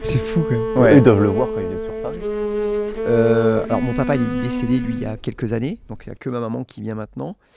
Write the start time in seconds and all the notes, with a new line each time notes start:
0.00 A3
2.20 G#3
2.95 A3
3.69 B3